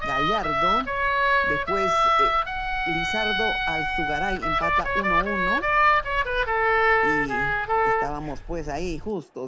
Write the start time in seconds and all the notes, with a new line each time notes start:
0.00 D#5
0.42 E5
0.86 C#5
1.66 E5
2.45 F#5
4.41 E5
4.61 D5
4.84 C#5
5.03 D5
5.25 C#5
5.61 D5
6.04 C#5
6.25 B4
6.46 A4
7.28 G#4
7.67 A4